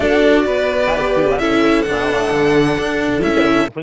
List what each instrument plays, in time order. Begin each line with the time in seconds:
0.00 cello D4, viola F#4, violin A4 D5
0.46 cello B3, violin B4
0.94 viola G4
1.38 cello C#4, viola E4, violin A4 E5
1.82 cello D4, viola D4, violin F#5
2.31 cello D3
2.78 cello D4
3.21 cello C#4, viola E4, violin E5